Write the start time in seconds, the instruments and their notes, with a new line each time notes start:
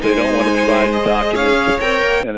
0.00 cello G#3, viola D#4, violin C5 G#5
0.92 viola G#4, violin D#5
1.34 cello C#4, violin C#5 F5
1.80 cello C4, viola A#4, violin G5
2.01 cello A#3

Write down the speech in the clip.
they don't want to provide you documents and,